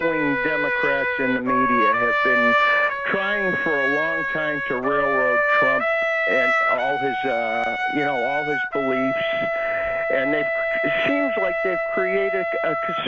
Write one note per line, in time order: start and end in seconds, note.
0.00 1.44 B4
1.46 1.93 C#5
1.93 2.89 D5
2.89 4.82 C#5
4.83 5.79 D5
5.79 6.76 E5
6.77 8.71 F#5
8.71 13.07 E5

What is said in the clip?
wing Democrats in the media have been trying for a long time to railroad Trump and all his uh you know all his beliefs. And they've it seems like they've created a,